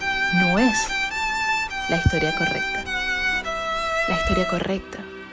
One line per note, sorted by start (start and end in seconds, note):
0.00 0.56 G5
0.56 0.85 A5
0.88 1.10 G5
1.10 1.68 A5
1.69 2.85 G5
2.85 3.43 F#5
3.44 4.59 E5